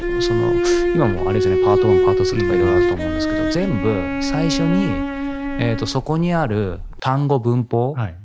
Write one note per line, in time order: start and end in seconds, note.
0.00 1.17 F4
1.17 2.35 F#4
2.35 2.95 F4
2.97 3.57 D#4
3.58 5.98 C#4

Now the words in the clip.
その 今もあれですねパート1パート2とかいろいろあると思うんですけど、全部最初に、えー、とそこにある単語文法